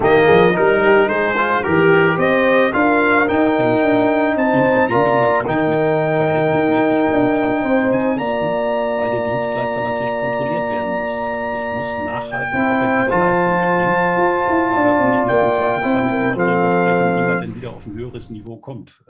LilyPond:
<<
  \new Staff \with { instrumentName = "trumpet" } { \time 4/4 \tempo 4 = 110 dis''4 ais'4 c''4 ais'4 | dis''4 f''4 g''2 | a''4 ais''4 g''2~ | g''2~ g''8 gis''8 ais''4~ |
ais''1~ | ais''2~ ais''8 g''4. | a''1 | g''2 f''2 | }
  \new Staff \with { instrumentName = "horn" } { \time 4/4 g'8 gis'8 ais'8 g'8 gis'4 g'4 | c''4 ais'2. | c''4 d''4 ais'2~ | ais'2 c''4 d''4~ |
d''1~ | d''2. c''4~ | c''2. d''4~ | d''4 c''8 ais'8 a'2 | }
  \new Staff \with { instrumentName = "trombone" } { \time 4/4 ais4 dis'4. f'8 g'4~ | g'4 f'4 dis'2~ | dis'4 f'4 dis'2~ | dis'2. f'4~ |
f'1~ | f'2. e'4 | f'1~ | f'4 e'4 c'2 | }
  \new Staff \with { instrumentName = "tuba" } { \time 4/4 dis8 f8 g4 gis4 e4 | c'4 d'4 dis'4 d'4 | c'4 ais4 dis2 | dis'4 d'4 c'4 ais4~ |
ais1~ | ais2. c'4 | f2 f'8 e'8 d'8 c'8 | ais4 c'4 f2 | }
>>